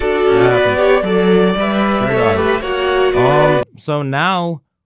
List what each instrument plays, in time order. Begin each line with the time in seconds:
0.00 cello D4, viola F#4, violin A4 D5
0.26 cello C#4
0.50 cello B3, violin B4
0.76 viola G4, violin C#5
1.02 cello F#3, viola A4, violin D5
1.56 cello G3, viola B4, violin E5
2.08 cello A3, viola A4, violin C#5
2.35 viola G4, violin B4
2.60 cello A#3, viola F#4, violin C#5 F#5
3.12 cello B3, violin B4 D5